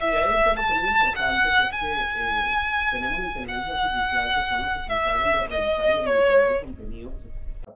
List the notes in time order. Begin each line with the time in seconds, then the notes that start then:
0.00 E5
0.56 A5
1.15 F#5
1.72 G#5
3.48 F#5
4.89 E5
5.50 D#5
6.06 C#5